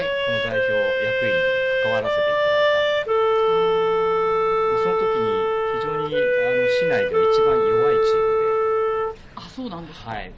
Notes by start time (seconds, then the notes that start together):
0.00 C#5
0.51 C5
2.02 D5
3.06 A4
6.11 B4
7.11 A4